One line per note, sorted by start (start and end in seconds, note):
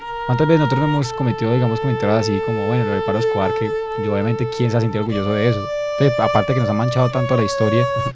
0.00 1.02 A#4
1.02 5.09 A4
5.10 7.12 D5
7.12 8.12 C#5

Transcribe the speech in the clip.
¿Cuántas veces nosotros no hemos cometido, digamos, comentarios así como, bueno, lo de Pablo Escobar, que yo obviamente, ¿quién se ha sentido orgulloso de eso? Entonces, aparte que nos ha manchado tanto la historia,